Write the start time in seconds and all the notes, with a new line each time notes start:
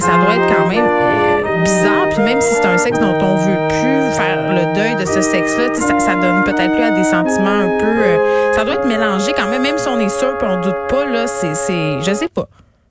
0.00 F3 F4 G#4 C5
0.33 D#4 G4
0.71 A#3 D4 F4 D5
1.10 G#3
1.41 G3 D#4 G4 D#5
1.79 D#3
2.15 A#3 A#4 F5
2.53 D4
2.89 D#3 D#4 G5
5.04 D#4 G4 D#5
5.79 D4 F4 F5
6.50 D#4 F#5
7.22 C4 G#4 G#5
7.96 G#3 G#4 C5
8.66 C#4 C#5 F5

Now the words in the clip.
ça doit être quand même euh, bizarre. Puis même si c'est un sexe dont on veut plus faire le deuil de ce sexe-là, ça, ça donne peut-être plus à des sentiments un peu. ça doit être mélangé quand même, même si on est sûr puis on doute pas là. C'est, c'est, je sais pas.